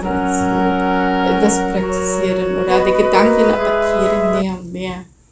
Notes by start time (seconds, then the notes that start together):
0.00 F#3 C#4 A#4 F#5
1.79 F#4 C#5
2.65 B3 B4 D#5
3.10 A#3
3.54 G#3 G#4 E5